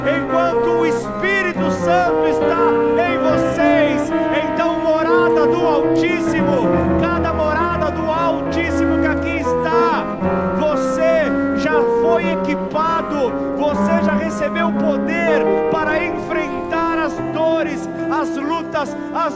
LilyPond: \new Staff \with { instrumentName = "bassoon" } { \time 4/4 \tempo 4 = 118 cis'8 c'8 ais4 gis4 fis8 f8 | dis4 ais4 c'4 d'4 | dis'2 ais4 dis4 | gis8 fis8 f8 fis8 gis2 |
cis4 cis'4. b8 ais8 gis8 | fis4 c'4 cis'4 ais4 | fis4 gis4 cis4 g4 | gis4 cis4 dis4 gis,4 | }